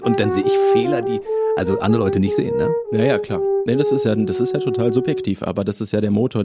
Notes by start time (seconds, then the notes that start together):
0.01 G4
0.22 F#4
0.42 G4
0.83 F4
1.01 G4
1.25 A4
1.63 A#4
1.84 G#4
1.99 G4
2.24 G#4
2.44 A#4
2.85 G#4
3.27 G4
3.67 G#4
4.06 F#4